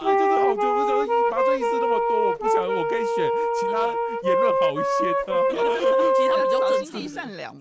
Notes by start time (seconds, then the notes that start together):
0.03 G4
0.54 G#4
1.06 A#4
1.34 C5
1.58 A#4
2.38 A4
2.65 A#4
4.22 C5
4.72 C#5
5.28 C5
5.54 A#4
5.80 C5